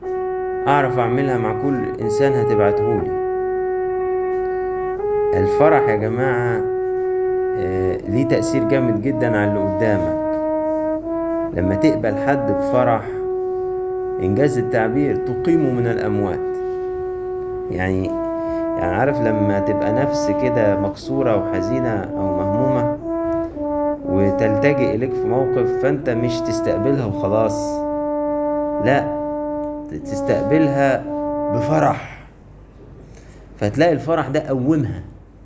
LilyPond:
\new Staff \with { instrumentName = "horn" } { \time 4/4 \tempo 4 = 60 fis'2 gis'4 fis'4~ | fis'4 gis'4 fis'2 | e'4 dis'2 e'8 dis'8 | cis'4 fis'2.~ |
fis'2 e'4 d'4~ | d'4 e'4 d'4 e'8 d'8 | cis'4 fis'4 e'4 d'4~ | d'2 cis'4 d'4 | }